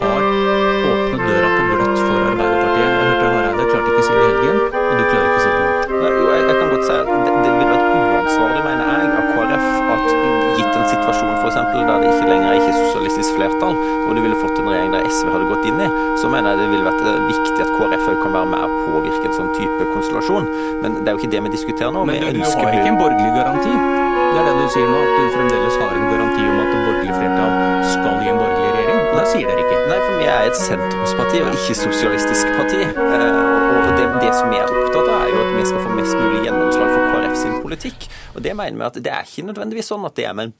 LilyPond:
<<
  \new Staff \with { instrumentName = "flute" } { \time 4/4 \tempo 4 = 51 d''4 c''4 f''4 d''4 | g''4 dis''4 f''4 g''4~ | g''4 f''2 g''4~ | g''1~ |
g''2. fis''4 | gis''4 ais''8 gis''4. fis''4~ | fis''8 e''8 dis''4 cis''4 b'4 | cis''4 dis''4 cis''4 b'4 | }
  \new Staff \with { instrumentName = "oboe" } { \time 4/4 c''4 a'8 ais'8 c''4 ais'4 | d''4 c''4 ais'2 | c''2 ais'2~ | ais'1~ |
ais'1 | cis''2~ cis''8 b'8 ais'4 | cis''4 b'4 ais'4 gis'4 | fis'4. b'4 ais'8 fis'4 | }
  \new Staff \with { instrumentName = "clarinet" } { \time 4/4 g'4 f'2~ f'8 g'8 | gis'4 g'4 f'4 dis'4~ | dis'2 d'4 dis'4~ | dis'1~ |
dis'1 | f'4 fis'4 f'4 cis'4 | fis'2. dis'4 | cis'4 b8 fis'4 e'8 dis'4 | }
  \new Staff \with { instrumentName = "bassoon" } { \time 4/4 g4 f8 g8 a4 ais4 | b4 c'4 d'4 dis'8 d'8 | c'8 ais8 gis4 ais4 dis4~ | dis1~ |
dis2. dis'4 | cis'8 b8 ais8 b8 cis'4 fis4 | ais4 b4 fis4 gis4 | ais4 b4 fis4 b,4 | }
>>